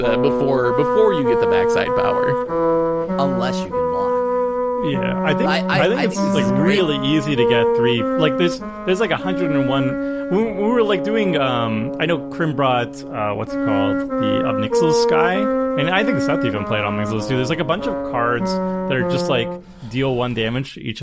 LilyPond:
\new Staff \with { instrumentName = "bassoon" } { \time 4/4 \tempo 4 = 98 b,4 b4 ais4 b4 | e4 fis4 b2 | fis2 g4 gis4 | ais4 c'4 gis4 cis'4~ |
cis'4 cis2.~ | cis2 cis'4 c'4 | ais4 c'4 cis'4 gis4 | gis,4 cis4 fis4 f4 | }